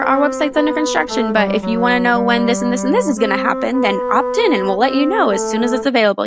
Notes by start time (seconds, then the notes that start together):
0.00 C4
0.54 B3
1.08 A3
1.34 G3
1.61 F#3
2.12 G3
3.16 C4
3.71 B3
4.79 C4
5.29 A3